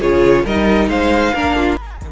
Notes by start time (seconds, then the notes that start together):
0.00 C#3 F4 G#4 C#5
0.44 G3 D#4 A#4 D#5
0.88 G#3 C5 F5
1.33 A#3 D4 A#4
1.56 F4